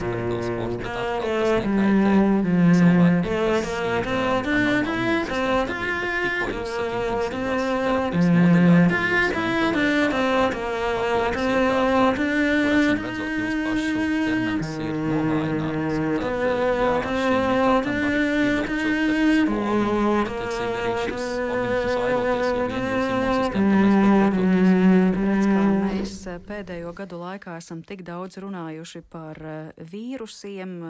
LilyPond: \new Staff \with { instrumentName = "cello" } { \time 4/4 \tempo 4 = 74 ais,4 ais8 a8 g4 f4 | a8 ais8 c'8 d'8 e'8 c'8 f'4 | ais4 c'4 f4 f'8 e'8 | d'8 c'8 ais4 c'4 d'4 |
dis'2 dis2 | b4 c'4 d'4 dis'4 | gis4 ais4 b2 | c'4 g4 fis4 g4 | }